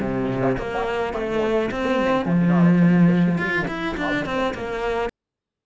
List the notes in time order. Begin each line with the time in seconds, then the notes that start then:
0.00 C3
0.57 A#3
1.13 A3
1.71 C4
2.25 F3
3.37 F4
3.67 E4
3.97 D4
4.25 C4
4.54 A#3